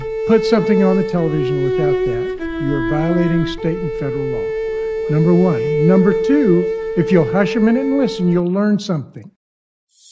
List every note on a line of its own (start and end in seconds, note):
0.00 1.17 A4
1.17 2.37 F#4
2.38 3.58 E4
3.58 8.38 A4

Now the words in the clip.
put something on the television without that, you are violating state and federal law. Number one. Number two, if you'll hush a minute and listen, you'll learn something.